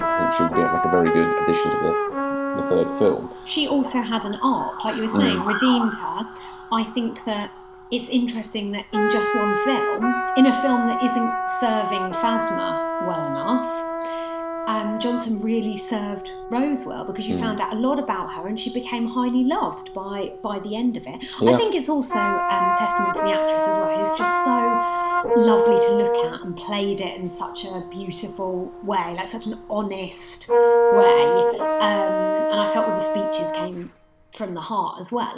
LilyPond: \new Staff \with { instrumentName = "trombone" } { \time 4/4 \tempo 4 = 57 e'8 fis'8 gis'4 cis'4 fis'4~ | fis'1~ | fis'8 gis'4 fis'2 e'8~ | e'2~ e'8 fis'4.~ |
fis'1~ | fis'4 f'4 dis'4 f'4 | ais4 f'2.~ | f'4 ais4 dis'2 | }